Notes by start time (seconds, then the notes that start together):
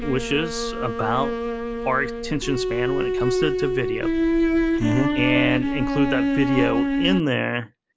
0.00 A#3
2.42 F#4
4.02 E4
4.81 D4
5.61 C#4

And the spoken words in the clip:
Which is about our attention span when it comes to, to video mm-hmm. and include that video in there.